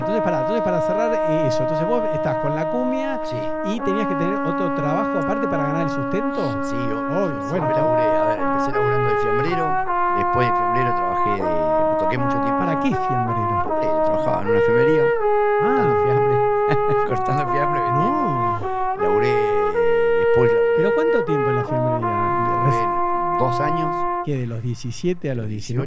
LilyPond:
\new Staff \with { instrumentName = "trombone" } { \time 4/4 \tempo 4 = 79 dis'1~ | dis'4 cis'2.~ | cis'2 dis'4 cis'8 gis'8~ | gis'8 fis'8 f'2 dis'4 |
cis'4 fis'8 f'8 dis'4 ais'4 | gis'2~ gis'8 fis'8 f'4~ | f'8 fis'8 gis'4 ais'2 | gis'8 dis'8 f'2. | }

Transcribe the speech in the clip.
Entonces, para, entonces para cerrar eh, eso, entonces vos estás con la cumbia Sí. y tenías que tener otro trabajo aparte para ganar el sustento. Sí, obvio. Obvio, Yo bueno, laburé. A ver, empecé laburando de fiambrero. Después de fiambrero trabajé de. Toqué mucho tiempo. ¿Para de- qué fiambrero? Fiambrero. Trabajaba en una fiambrería. Ah. Cortando fiambre. cortando fiambre vendiendo. No. Laburé. Después laburé. ¿Pero cuánto tiempo en la fiambrería? Laburé dos años. ¿Qué? ¿De los 17 a los 19?